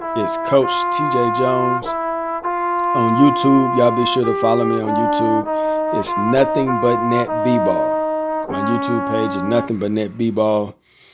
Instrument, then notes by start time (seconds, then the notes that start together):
trombone
0.00 E4
0.61 F4
1.85 E4
2.43 F4
4.22 G4
4.85 D4
5.44 D#4
6.06 F4
6.38 D#4
6.66 F4
7.26 D#4
8.50 C#4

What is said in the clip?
it's Coach TJ Jones. On YouTube, y'all be sure to follow me on YouTube. It's nothing but net b ball. My YouTube page is nothing but net b-ball.